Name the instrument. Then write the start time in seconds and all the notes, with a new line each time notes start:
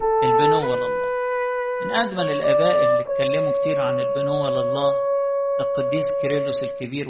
horn
0.00 A4
0.61 B4
2.14 C#5
2.43 D5
3.06 C#5